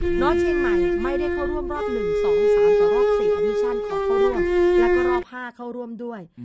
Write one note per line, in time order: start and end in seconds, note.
0.01 1.75 F4
1.75 3.89 G#4
3.89 4.33 G4
4.34 5.21 F4